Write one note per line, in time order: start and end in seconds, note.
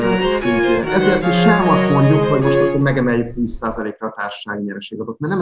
0.00 0.23 F#3
0.00 0.41 F#4
0.00 0.21 A#4
0.00 0.40 A#5
0.21 0.43 G#3
0.21 0.41 C5
0.40 0.83 A#3
0.40 0.82 F4
0.40 0.61 C#5
0.40 0.80 G#5
0.62 0.82 C5
0.82 1.21 D#3
0.82 1.22 F#4
0.82 1.00 A#4
0.82 1.21 F#5
1.00 1.20 C5
1.21 1.60 F3
1.21 1.63 G#4
1.21 2.21 C#5
1.21 1.61 F5
1.60 2.00 F#3
1.60 2.02 A#4
1.60 2.41 D#5
2.02 2.40 G#3
2.02 2.31 G#4
2.21 2.41 C5
2.32 2.42 F#4
2.40 2.80 C#3
2.40 2.83 F4
2.40 2.81 G#4
2.40 2.81 C#5